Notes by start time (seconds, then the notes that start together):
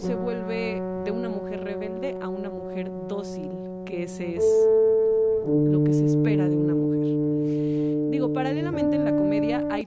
0.01 F#3
4.35 A3
5.44 D3
8.73 D4